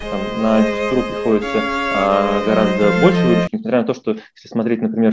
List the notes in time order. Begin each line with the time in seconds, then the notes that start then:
0.00 G#3 G#4 C5 D#5
1.41 C#4 C#5 F5
2.08 G#3 C5 D#5
2.45 F#3
2.77 F3 A4 F5
3.13 D#5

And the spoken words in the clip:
Там, на инфраструктуру приходится а, гораздо больше выручки, несмотря на то, что если смотреть, например,